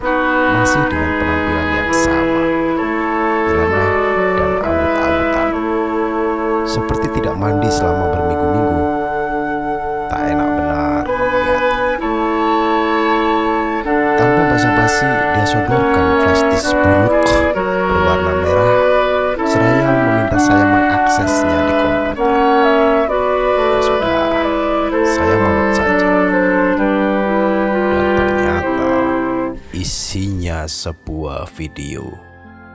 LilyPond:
<<
  \new Staff \with { instrumentName = "flute" } { \time 4/4 \tempo 4 = 65 b'2. cis''4 | d''4 e''4 cis''2 | fis''1 | gis''4 a''2 fis''4~ |
fis''4. e''8 d''4 cis''4 | d''4 e''4 fis''4 e''4 | fis''8 e''8 d''4 e''8 d''8 c''4 | d''8 c''8 b'2 c''4 | }
  \new Staff \with { instrumentName = "oboe" } { \time 4/4 fis'4 gis'2 a'4~ | a'4 b'4 a'2~ | a'1 | b'4 cis''2 a'4~ |
a'4 cis''4 fis'8 gis'8 ais'4 | b'4 a'8 g'8 fis'4 b'4 | cis''4 b'2 a'4~ | a'4 g'2. | }
  \new Staff \with { instrumentName = "clarinet" } { \time 4/4 dis'2 e'2 | fis'4 e'2. | d'1~ | d'4 e'2 d'4~ |
d'4 cis'4 d'8 e'8 fis'4~ | fis'4 e'4 d'2 | cis'4 fis'4 e'2 | d'4. e'8 f'4 e'4 | }
  \new Staff \with { instrumentName = "bassoon" } { \time 4/4 b4 gis4 e4 a4 | gis8 fis8 gis4 a2 | d2. d'4 | b4 a2 d4 |
d'4 ais4 b4 fis4 | b4 cis'4 d'4 gis4 | ais4 b8 a8 gis4 a8 g8 | fis4 g2 c4 | }
>>